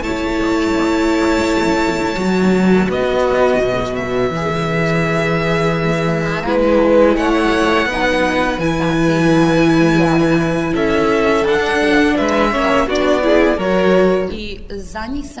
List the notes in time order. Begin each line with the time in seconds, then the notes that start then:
0.00 A3 E4 C#5 A5
2.16 F#3 F#4
2.88 B3 B4 D#5
3.59 B2
3.95 E5
4.29 E3 G#4
6.45 G#3 E4 B4
7.16 A3 C#5 F#5
7.86 B3 D#4 B4
8.58 E3 E4 G#5
10.72 C#4 A4 E5
11.44 D4 F#5
12.15 G#3 B4 E5
12.51 A#3 C#4 C#5
12.86 B3 D4 F#4 D5
13.21 E4 G#4
13.57 F#3 F#4 A#4 C#5